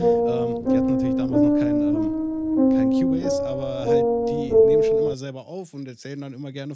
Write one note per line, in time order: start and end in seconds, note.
0.00 0.64 A#3
0.65 1.29 C4
1.32 1.93 D4
1.93 2.56 D#4
2.56 3.20 C4
3.22 3.85 C#4
3.85 4.49 A#3
4.50 5.14 A3